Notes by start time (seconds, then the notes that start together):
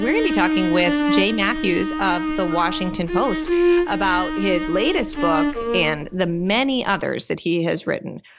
0.00 D#4
0.84 D4
1.25 D#4
3.08 F4
3.24 D#4
3.47 F4
3.85 D#4
5.16 D4
5.54 A#3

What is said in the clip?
We're going to be talking with Jay Mathews of the Washington Post about his latest book and the many others that he has written.